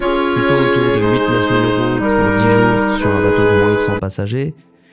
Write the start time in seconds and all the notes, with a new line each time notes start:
0.00 C#4 F4 G#4 C#5
1.00 G#3 D#4 C5
1.98 G3 A#4
2.99 G#3 G#4 B4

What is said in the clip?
plutôt autour de 8-9 000 euros pour 10 jours sur un bateau de moins de 100 passagers,